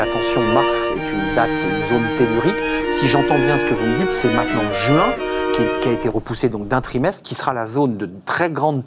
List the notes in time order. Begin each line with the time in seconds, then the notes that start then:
0.00 A#3 F4 D5 A#5
0.95 D#3 D#4 A#4 G5
2.36 D#4
2.59 G#5
2.82 D4 F4 A#5
3.28 G#5
3.73 D#4 F#4
3.80 F#5
4.02 A#3
4.20 B3 D#4 D#5
4.47 G#3 E5
4.58 D#5
4.70 A#3 A#4 D5 F5
4.96 G#4
5.15 D#4 F#4 A#4 D#5